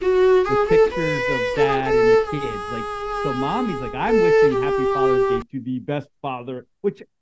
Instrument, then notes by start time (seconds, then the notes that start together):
viola
0.01 F#4
0.45 G#4
0.67 A4
0.90 B4
1.56 A4
1.67 G#4
1.85 A4
2.24 G#4
4.07 A4
4.51 G4